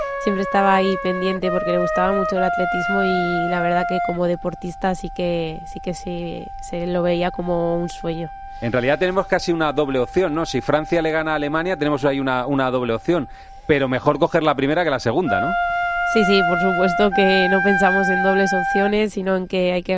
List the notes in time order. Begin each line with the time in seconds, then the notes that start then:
0.00 C#5
1.41 D#5
2.35 F5
4.17 G5
15.24 F5
17.10 G5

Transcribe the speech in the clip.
siempre estaba ahí pendiente porque le gustaba mucho el atletismo y la verdad que como deportista sí que sí que se lo veía como un sueño. En realidad tenemos casi una doble opción, ¿no? Si Francia le gana a Alemania, tenemos ahí una, una doble opción. Pero mejor coger la primera que la segunda, ¿no? Sí, sí, por supuesto que no pensamos en dobles opciones, sino en que hay que